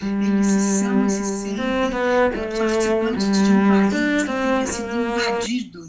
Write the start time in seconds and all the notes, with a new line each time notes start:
0.01 G3
1.57 C4
1.92 B3
2.35 A3
3.16 G3
3.91 D4
4.26 C4
4.70 A#3